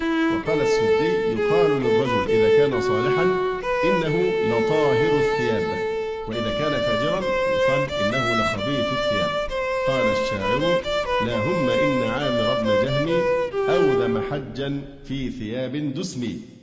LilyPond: \new Staff \with { instrumentName = "violin" } { \time 4/4 \tempo 4 = 133 e'4 a'2 gis'4 | a'8 b'8 a'4 fis'2 | b'4 a'2.~ | a'2 d''2 |
c''4. d''8 e''4 d''4~ | d''4 c''2 b'8 c''8 | d''8 b'8 c''2 d''4 | c''8 d''8 b'4 g'2 | }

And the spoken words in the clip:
وقال السدي يقال للرجل إذا كان صالحا إنه لطاهر الثياب. وإذا كان فاجرا يقال إنه لخبيث الثياب. قال الشاعر لا هم إن عامر بن جهم أوذم حجا في ثياب دسم.